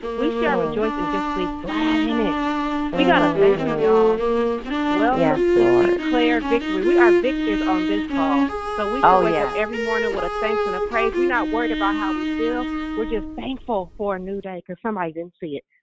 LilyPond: \new Staff \with { instrumentName = "viola" } { \time 4/4 \tempo 4 = 143 ais2 d'2 | dis'4 d'2 c'8 d'8 | g8 c'16 ais16 a4 ais4 c'16 d'8.~ | d'16 c'8 f'4. dis'4 cis'8 dis'16~ |
dis'16 f'4 dis'2 cis'8.~ | cis'16 gis'2. ais'8.~ | ais'16 gis'4.~ gis'16 g'8 f'8 dis'4~ | dis'1 | }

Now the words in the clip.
We shall Mm. rejoice and just be glad in it. We got to thank Him, Mhm. y'all. Welcome Yes, to Lord. Declare Victory. We are victors on this call. So we should Oh, wake yes. up every morning with a thanks and a praise. We're not worried about how we feel. We're just thankful for a new day because somebody didn't see it.